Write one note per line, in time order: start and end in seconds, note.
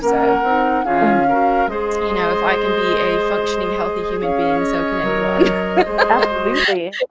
0.00 0.42 A#3
0.00 0.42 C#4
0.00 0.85 A#4
0.00 0.85 F#5
0.42 0.84 C4
0.42 0.85 D#4
0.84 1.67 C#4
0.84 1.26 F4
0.84 1.26 G#4
0.84 1.67 F5
1.28 1.69 F#4
1.28 1.70 A#4
1.67 4.17 G#3
1.67 5.02 G#4
1.67 4.20 C5
1.67 4.17 D#5
4.21 5.03 C#4
4.21 5.85 C#5
4.21 4.58 F5
4.58 6.64 D#5
5.02 5.86 F#3
5.02 5.85 A#4
5.85 6.64 G#3
5.85 6.27 G#4
5.85 6.64 C5
6.31 6.64 F#4